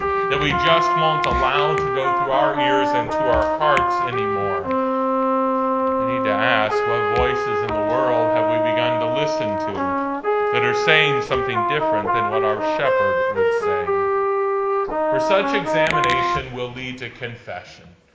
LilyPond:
\new Staff \with { instrumentName = "trombone" } { \time 4/4 \tempo 4 = 117 g'4 f'2 g'4 | f'8 dis'8 d'4 dis'4 f'4 | g'4 c'2.~ | c'4 gis'2 dis'4~ |
dis'2. cis'4 | gis'2 g'8 f'8 dis'8 f'8 | g'8 dis'8 c''4 ais'8 gis'8 g'4~ | g'4 dis'4 cis'8 dis'8 f'4 | }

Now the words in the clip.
that we just won't allow to go through our ears and to our hearts anymore. We need to ask what voices in the world have we begun to listen to that are saying something different than what our shepherd would say. For such examination will lead to confession